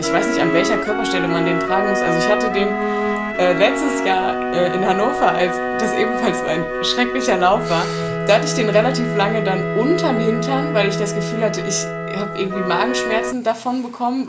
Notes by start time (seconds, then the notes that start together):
0.00 C#4 E4 A#4 E5
0.41 G#4
0.85 A#3 C#4 F#4 F#5
1.28 E5
1.67 B3 D#5
2.49 G#3 G#4 E5
3.34 A#3 C#4 F#4
4.17 B3 D#5
6.66 F#4 B4
7.51 E3 G#4 E5
12.49 B3 F#4 D#5